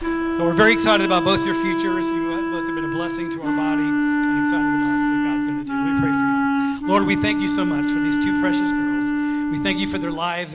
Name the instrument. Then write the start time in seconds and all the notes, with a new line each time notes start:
clarinet
0.01 E4
3.42 D4
5.65 C#4
6.79 D4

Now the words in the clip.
So we're very excited about both your futures. You uh, both have been a blessing to our body and excited about what God's going to do. Let me pray for y'all. Lord, we thank you so much for these two precious girls. We thank you for their lives